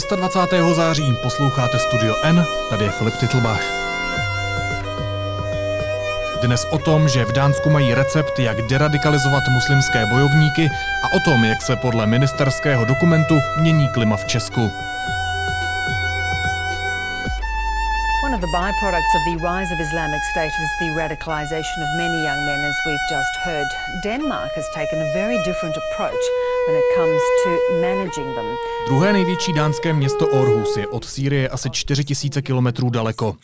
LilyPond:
\new Staff \with { instrumentName = "violin" } { \time 4/4 \tempo 4 = 62 cis''4 dis''2 f''4~ | f''4 dis''2 cis''4~ | cis''4 fis''2 g''4 | e''2. fis''4~ |
fis''2 a''4 ais''16 a''8. | gis''2 fis''2~ | fis''4 dis''2 b'4~ | b'4 ais'2 gis'4 | }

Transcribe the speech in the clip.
26. září, posloucháte Studio N, tady je Filip Titlbach. Dnes o tom, že v Dánsku mají recept, jak deradikalizovat muslimské bojovníky a o tom, jak se podle ministerského dokumentu mění klima v Česku. One of the byproducts of the rise of Islamic State is the radicalization of many young men, as we've just heard. Denmark has taken a very different approach when it comes to managing them. Druhé největší dánské město Aarhus je od Sýrie asi 4000 kilometrů daleko.